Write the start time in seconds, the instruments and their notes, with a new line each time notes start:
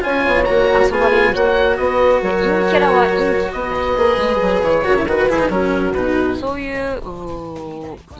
0.00 bassoon C#4, cello F4, horn C#5, oboe G#5
0.25 bassoon B3
0.44 bassoon A#3, cello F#4, oboe A#5
0.90 bassoon B3, cello F4, horn G#4, oboe G#5
1.32 bassoon A#3, cello F#4, horn C#5, oboe F#5
1.77 bassoon B3, horn B4, oboe D#5
2.20 bassoon F#3, horn A#4, oboe C#5
3.52 bassoon B3, horn B4, oboe D#5
3.97 bassoon A#3, cello G#4
4.17 bassoon G#3
4.41 bassoon F#3
4.62 bassoon E3, oboe C#5
4.84 bassoon C#3, cello F#4, horn A#4
4.95 cello E4
5.06 bassoon D#3, cello F#4, horn B4, oboe B4
5.28 bassoon E3, cello E4, oboe G#4
5.39 cello D#4
5.49 bassoon F#3, cello C#4, horn F#4, oboe A#4
5.93 bassoon B2, cello D#4, oboe B4